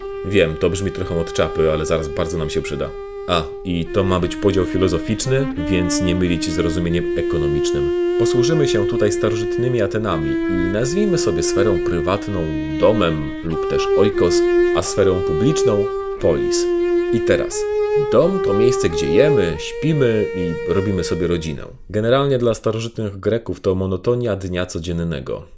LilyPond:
\new Staff \with { instrumentName = "viola" } { \time 4/4 \tempo 4 = 89 g'1~ | g'4.~ g'16 f'8 dis'4. c'16~ | c'16 d'4 dis'4 f'4.~ f'16~ | f'2. e'4 |
f'2 dis'2 | g'4 f'4 g'2 | f'2 gis'4 g'4 | gis'4 ais'2. | }